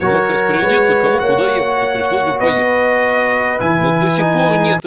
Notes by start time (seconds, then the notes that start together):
0.00 F#3 F#4 A#4 C#5
0.61 G#3 B4
1.19 A#3 C#5 F#5
2.39 B3 B4 D#5
3.59 E3 E4 G#5
4.19 D#4